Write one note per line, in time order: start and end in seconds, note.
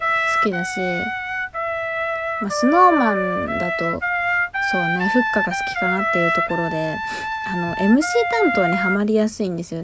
0.00 0.50 E5
0.51 1.51 F#5
1.53 2.48 E5
2.48 3.47 D5
3.47 3.97 E5
4.00 4.50 F5
4.52 4.99 G5
4.99 5.49 A5
5.50 5.75 G5
5.75 5.98 F5
5.98 6.48 E5
6.48 7.98 A5
8.00 9.00 F5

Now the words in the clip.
好きだし、まあ、スノーマンだとそうねフッカが好きかなっていうところで あの MC 担当にはまりやすいんですよ。